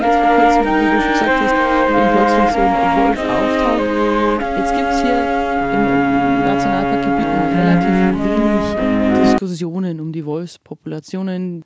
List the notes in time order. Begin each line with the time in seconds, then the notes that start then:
0.00 A#3 D4 A#4 F5
0.63 D#4 G5
0.95 D4
1.26 C4 C5
1.56 A#3
1.87 G#3 F5
2.50 A#3 C#4 A#4
3.12 C4 D#4 G#4 D#5
3.77 G#3 C5
4.38 C#4 F5
5.61 C#3
7.19 D#3
7.53 F3
7.82 F#3
8.13 G#3 D#5
8.77 G#2 C4
9.07 F#4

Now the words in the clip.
jetzt vor kurzem, wie du schon gesagt hast, eben plötzlich so ein Wolf auftaucht. Jetzt gibt es hier im ähm, Nationalparkgebiet noch relativ wenig Diskussionen um die Wolfspopulationen.